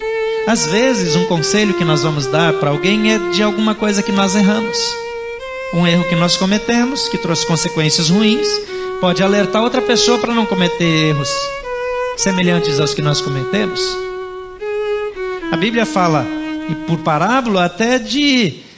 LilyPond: \new Staff \with { instrumentName = "violin" } { \time 4/4 \tempo 4 = 111 a'4 ais'4 a'8 g'8 f'4 | g'4 f'2 ais'4~ | ais'2 c''2 | ais'2. gis'4 |
fis'2 gis'4 ais'4 | cis''4. b'4 ais'8 gis'4 | fis'2. gis'4 | fis'8 e'8 dis'2. | }